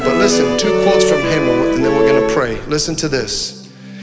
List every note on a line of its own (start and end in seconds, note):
0.00 0.60 E3
0.00 0.61 B3
0.00 0.60 G#4
0.00 0.29 E5
0.29 1.78 D5
0.60 1.20 F#3
0.60 1.21 F#4
0.60 1.19 A4
1.20 1.78 G#3
1.20 2.40 E4
1.20 1.80 B4
1.78 2.38 A3
1.78 2.40 A4
1.78 2.43 C#5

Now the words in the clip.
But listen, two quotes from him, and, and then we're gonna pray. Listen to this.